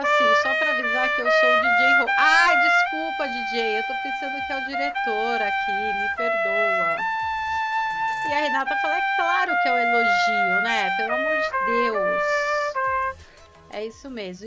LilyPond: \new Staff \with { instrumentName = "trumpet" } { \time 4/4 \tempo 4 = 146 d''4 dis''4 d''4 dis''4 | f''4 g''4 f''4 g''4~ | g''2.~ g''8 f''8 | g''2. e''4~ |
e''4 a''2.~ | a''4 g''2 f''4~ | f''2 g''4 dis''4 | c''4 d''2 c''4 | }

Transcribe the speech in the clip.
assim, só para avisar que eu sou o DJ Ro. Ai, desculpa, DJ, eu tô pensando que é o diretor aqui, me perdoa. E a Renata fala, é claro que é o elogio, né? Pelo amor de Deus. É isso mesmo.